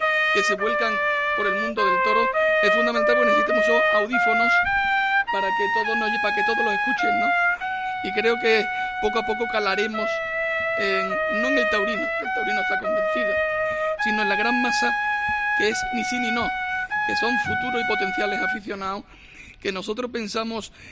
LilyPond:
\new Staff \with { instrumentName = "trumpet" } { \time 4/4 \tempo 4 = 103 dis''4 d''2 c''4 | dis''4 d''4 dis''4 f''4 | g''4 ais''4 gis''2 | f''4 fis''2.~ |
fis''4 e''2 dis''4~ | dis''8 e''8 fis''4 dis''2 | gis''2. fis''4~ | fis''4 gis''4 fis''2 | }